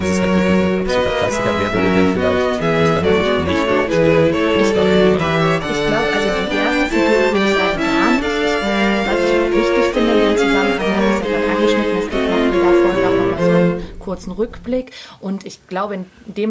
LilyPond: <<
  \new Staff \with { instrumentName = "violin" } { \time 4/4 \tempo 4 = 139 cis''2 dis''4 e''4~ | e''4 dis''4 e''4 d''4 | cis''4 b'4 cis''4 d''4 | e''4 fis''2 g''4 |
a''4 g''4 a''4 f''4~ | f''2 cis''4 dis''4 | f''4 dis''8 cis''8 c''2 | dis''4 cis''2 c''4 | }
  \new Staff \with { instrumentName = "violin" } { \time 4/4 ais'2 b'2 | ais'4 fis'4 gis'4 fis'4 | e'8 fis'8 gis'4 a'2 | b'8 cis''8 d''2. |
c''4 d''4 e''4 d''4~ | d''4 c''4 ais'4 gis'4~ | gis'4 ais'4 gis'2 | fis'8 f'4. e'4 f'4 | }
  \new Staff \with { instrumentName = "viola" } { \time 4/4 fis'2. gis'4 | cis'4 b2 a8 b8 | cis'8 d'8 e'2 fis'4 | g'4 a'2 d'4 |
e'8 fis'8 g'4 e'4 a'4 | ais'4 f'2 dis'4 | cis'8 c'8 ais4 dis'2 | c'4 f4 g4 a4 | }
  \new Staff \with { instrumentName = "cello" } { \time 4/4 fis2 b8 ais8 gis4 | fis4 b4 e4 fis8 gis8 | a4 e4 a8 g8 fis4 | e4 d4 d'8 c'8 b4 |
a4 g8 e'8 cis'4 d'4 | g4 a4 ais4 c'4 | cis'4 g4 gis2 | a4 ais4 ais,4 f4 | }
>>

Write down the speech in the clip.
Das ist halt wirklich ein absoluter Klassiker. Wer würde denn vielleicht aus deiner Sicht nicht draufstellen? Gibt es da irgendjemanden? Ich glaube, also die erste Figur würde ich sagen gar nicht. Ich, was ich wichtig finde in dem Zusammenhang, ihr habt es ja gerade angeschnitten, es gibt nach jeder Folge auch nochmal so einen kurzen Rückblick und ich glaube, in dem